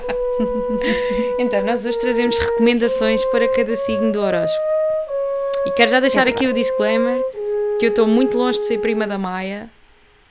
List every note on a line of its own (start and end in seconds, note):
0.00 1.84 B4
1.84 2.76 A#4
2.80 3.68 C5
3.68 4.14 C#5
4.15 5.07 D#5
5.07 5.99 C#5
6.00 6.21 C5
6.21 6.44 A#4
6.46 7.33 C5
7.33 9.18 G#4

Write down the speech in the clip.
Então, nós hoje trazemos recomendações para cada signo do horóscopo. E quero já deixar É aqui o disclaimer que eu estou muito longe de ser prima da Maia.